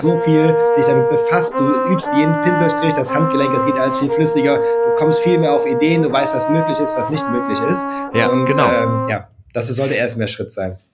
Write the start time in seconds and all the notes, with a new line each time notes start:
0.01 A#3
1.51 C4
2.03 D4
3.07 C4
4.06 A#3
6.10 D#4
7.14 C#4
8.11 C4